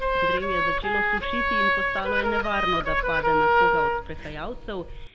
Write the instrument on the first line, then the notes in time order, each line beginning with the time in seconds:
oboe
0.00 C5
0.40 C#5
0.82 G#4
1.21 C#5
2.04 B4
2.23 A#4
2.43 D#5
2.85 C#5
3.03 B4
3.22 A#4